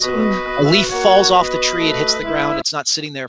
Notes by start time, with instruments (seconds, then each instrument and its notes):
0.00 bassoon B2, clarinet F#4, oboe B4, flute D#5
0.44 bassoon B3
0.63 flute E5
0.89 bassoon A#3, oboe C#5, flute F#5
1.31 bassoon B3, oboe B4, flute D#5
1.78 bassoon A3
2.21 bassoon G#3, clarinet E4, flute E5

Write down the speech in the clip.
So mm. a, a, leaf falls off the tree, it hits the ground, it's not sitting there